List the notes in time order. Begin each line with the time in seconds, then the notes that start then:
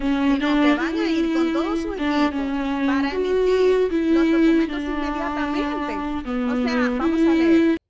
0.00 C#4
0.40 D4
0.78 E4
1.98 D4
2.31 C#4
3.12 F#4
3.90 E4
4.68 D4
6.24 B3
7.01 E4